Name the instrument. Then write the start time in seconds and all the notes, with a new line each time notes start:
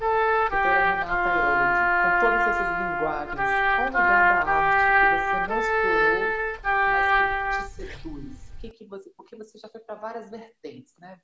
oboe
0.00 A4
0.50 G4
1.07 F4
3.36 G4
3.93 F4
4.45 G4
5.48 A4
6.63 G4